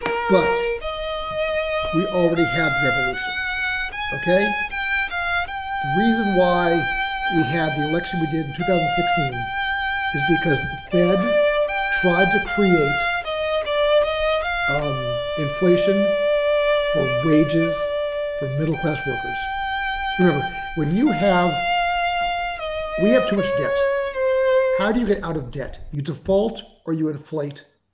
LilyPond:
\new Staff \with { instrumentName = "violin" } { \time 4/4 \tempo 4 = 77 ais'4 dis''2 f''4 | fis''4 gis''4 g''8 f''8 g''4~ | g''2. f''4 | g''2 d''4 g''4 |
f''4 dis''8 d''8 dis''8 f''8 d''4~ | d''1 | g''2. f''4~ | f''4 dis''4 cis''4 c''4 | }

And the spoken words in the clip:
but we already had the revolution. Okay? The reason why we had the election we did in 2016 is because the Fed tried to create um, inflation for wages for middle class workers. Remember, when you have, we have too much debt. How do you get out of debt? You default or you inflate,